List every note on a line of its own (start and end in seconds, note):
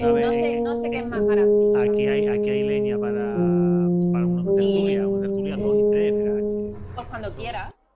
0.00 1.11 A#3
1.14 3.34 G#3
3.34 4.44 F3
4.44 5.56 G3
5.58 6.69 G#3